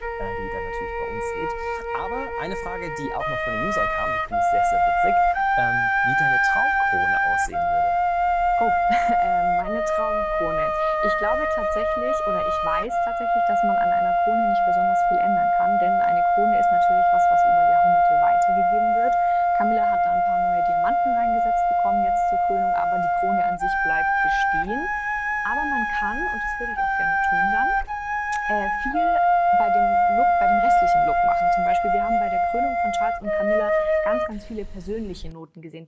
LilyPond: \new Staff \with { instrumentName = "flute" } { \time 4/4 \tempo 4 = 56 ais'2. dis''4 | f''4 g''2 f''4~ | f''4 dis''2. | f''1~ |
f''1~ | f''2 g''4 gis''4~ | gis''4 g''4 gis''4 f''4~ | f''2. dis''4 | }